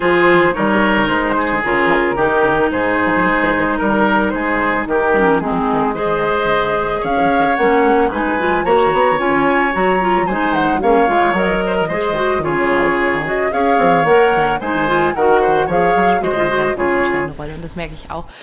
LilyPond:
<<
  \new Staff \with { instrumentName = "flute" } { \time 4/4 \tempo 4 = 111 c''4 cis''4 c''4 ais'4~ | ais'4 c''2 ais'4 | c''4 ais'4 gis'4 dis''4~ | dis''4 f''4 fis''4 gis''4 |
ais''4 gis''4 ais''4 gis''8 fis''8 | f''4 dis''2 cis''4~ | cis''8 dis''8 f''4 fis''4 gis''4 | fis''4 f''4 dis''4 cis''4 | }
  \new Staff \with { instrumentName = "oboe" } { \time 4/4 gis'4 ais'4. gis'4. | g'4 gis'2 ais'4 | gis'4 g'4 dis'4 c''4~ | c''4 cis''2 b'4 |
cis''2. c''4 | cis''4. c''16 ais'16 c''4 gis'4~ | gis'4 cis''2 c''4 | ais'8 c''8 cis''4 c''4 gis'4 | }
  \new Staff \with { instrumentName = "clarinet" } { \time 4/4 f'4 dis'2 f'4 | dis'1~ | dis'4. cis'8 c'4 gis'4~ | gis'2 cis'4 dis'8 f'8 |
fis'4 f'4 fis'8 f'8 dis'4 | cis'8 f'8 ais'4 gis'8 fis'8 f'4~ | f'8 fis'8 gis'4 ais'4 dis'8 f'8 | fis'4 gis'4 fis'16 f'16 fis'8 f'4 | }
  \new Staff \with { instrumentName = "bassoon" } { \time 4/4 f4 g4 gis4 cis4 | dis4 gis,4 gis4 g4 | gis4 dis4 gis2~ | gis4 cis'4 ais4 gis4 |
ais8 b8 cis'4 fis4 gis4 | ais8 gis8 fis4 gis4 cis4~ | cis4 cis'8 c'8 ais4 gis4 | dis4 f8 fis8 gis4 cis4 | }
>>